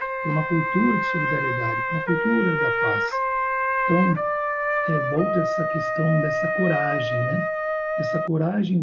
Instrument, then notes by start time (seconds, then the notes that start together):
trumpet
0.00 C5
2.06 A#4
3.11 C5
4.16 D5
5.17 D#5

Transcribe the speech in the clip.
por uma cultura de solidariedade, por uma cultura da paz. Então, é, volta essa questão dessa coragem, né? Dessa coragem